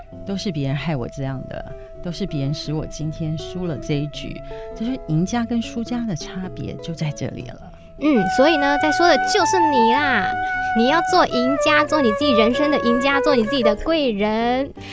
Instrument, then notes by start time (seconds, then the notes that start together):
flute
0.00 E5
8.12 F#5
9.38 A5
10.00 F#5
11.29 E5
11.56 D5
11.89 C#5
12.20 D5
12.52 C#5
13.11 B4
13.44 C#5
13.60 D5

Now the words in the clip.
都是别人害我这样的，都是别人使我今天输了这一局。就是赢家跟输家的差别就在这里了。嗯，所以呢，在说的就是你啦！你要做赢家，做你自己人生的赢家，做你自己的贵人。